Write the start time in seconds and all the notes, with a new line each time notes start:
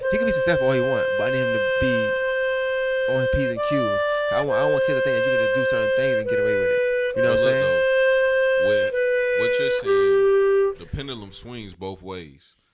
0.00 C5
3.55 D5
4.46 C5
6.24 B4
7.14 C5
8.91 B4
9.84 G4